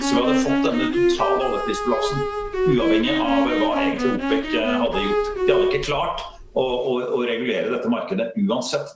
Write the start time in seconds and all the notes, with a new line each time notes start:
0.00 C#4
0.23 C4
0.45 C#4
0.73 D#4
0.93 F4
1.19 G4
1.41 G#4
2.53 F#4
2.81 E4
3.04 D#4
3.25 C#4
3.48 D#4
3.72 C#4
3.97 B3
4.19 C#4
4.43 D#4
4.63 B3
4.92 G#4
5.36 F#4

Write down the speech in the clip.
Så vi hadde fått denne totale oljepriskollapsen uavhengig av hva egentlig OPEC eh, hadde gjort. De hadde ikke klart å, å, å, regulere dette markedet uansett.